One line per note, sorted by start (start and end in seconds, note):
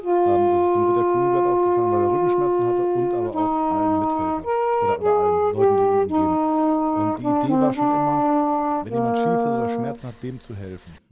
0.00 3.30 F4
3.30 4.41 D#4
4.43 4.97 A#4
4.97 5.53 G#4
5.53 6.06 G4
6.06 7.17 D#4
7.20 7.47 D4
7.47 7.73 C4
7.73 8.84 D4
8.86 9.97 A#3